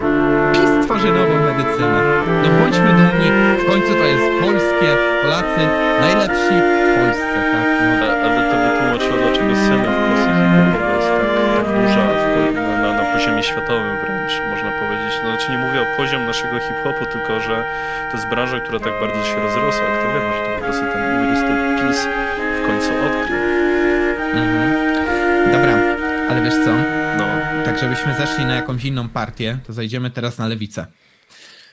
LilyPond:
<<
  \new Staff \with { instrumentName = "clarinet" } { \time 4/4 \tempo 4 = 67 d'4 a'2 c''4~ | c''4 d''4 dis''4 f''4 | g''4 f''4 dis''2 | d''4 dis''4 f''4 g''4~ |
g''1~ | g''4 dis''2 f''4~ | f''8 g''8 gis''2 g''4 | f''4 fis''2. | }
  \new Staff \with { instrumentName = "trumpet" } { \time 4/4 a4 e'4 f'8 g'8 a'8 ais'8 | c''4 ais'4 a'4 ais'4~ | ais'4. gis'8 g'4 f'4~ | f'4 g'4 ais'2~ |
ais'1~ | ais'4 c''2 gis'4~ | gis'2 ais'2~ | ais'1 | }
  \new Staff \with { instrumentName = "viola" } { \time 4/4 f4 a4 d'4. f'8~ | f'2 dis'4 f'4 | dis'4 d'4 dis'4 c'4 | ais4. dis'4 d'8 dis'4~ |
dis'1~ | dis'2. cis'4~ | cis'4 dis'4 f'4 dis'4 | f'4 dis'2. | }
  \new Staff \with { instrumentName = "cello" } { \time 4/4 d4 cis4 d8 e8 f8 g8 | a4 ais4 c'4 d'4 | dis'4 ais4 c'8 g8 gis8 f8 | ais8 gis8 g8 dis8 ais4 dis4~ |
dis1~ | dis4 gis2 cis'4~ | cis'4 c'4 d'4 dis'4 | d'4 dis'4 dis4 dis'4 | }
>>